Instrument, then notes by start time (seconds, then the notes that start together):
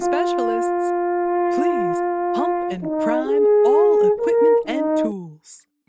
horn
0.00 F4
2.82 D#4
3.24 G#4
4.18 A#4
4.65 D#4